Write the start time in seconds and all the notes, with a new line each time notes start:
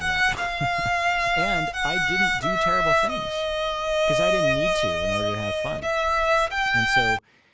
0.00 F#5
0.37 F5
1.73 F#5
2.42 E5
3.09 D#5
5.81 E5
6.50 G5